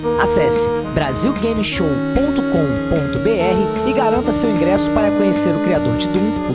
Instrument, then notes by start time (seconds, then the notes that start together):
bassoon
0.02 A#3
0.83 G#3
1.71 C#4
3.38 A3
4.21 D4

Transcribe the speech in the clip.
Acesse brasilgameshow.com.br e garanta seu ingresso para conhecer o criador de Doom, o